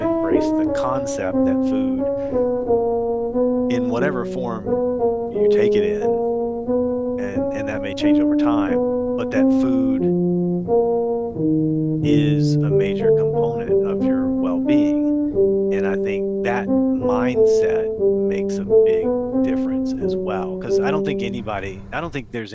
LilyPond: \new Staff \with { instrumentName = "tuba" } { \time 4/4 \tempo 4 = 90 e'8 dis'8 cis'4 c'4 cis'8 b8 | ais4 b4 fis4 b8 ais8 | gis4 ais4 b4 cis'4 | d'4 b4 c'4 f4 |
ais4 dis4 d4 g8 a8 | ais8 g8 c'4 d'4 g4~ | g4 c'8 b8 a4 g4 | a8 b8 c'4 fis4 g4 | }